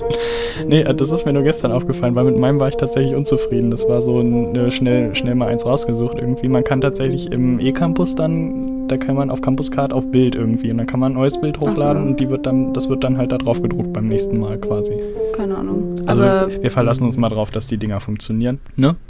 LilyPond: \new Staff \with { instrumentName = "tuba" } { \time 4/4 \tempo 4 = 111 ais4 dis4 ais4 f4 | a4 ais4 a8 g8 a4 | ais8 c'8 d'8 c'8 ais2 | a8 g8 f4 c'2~ |
c'1~ | c'4 f'8 e'8 d'4 c'4~ | c'4 f4 g4 gis4 | a8 g8 f4 g4 c4 | }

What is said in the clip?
nee, äh, das ist mir nur gestern aufgefallen, weil mit meinem war ich tatsächlich unzufrieden. Das war so ein, schnell, schnell mal eins rausgesucht irgendwie. Man kann tatsächlich im E-Campus dann, da kann man auf Campuscard auf Bild irgendwie und dann kann man ein neues Bild hochladen so. und die wird dann, das wird dann halt da drauf gedruckt beim nächsten Mal quasi. Keine Ahnung. Also wir, wir, verlassen uns mal drauf, dass die Dinger funktionieren, ne?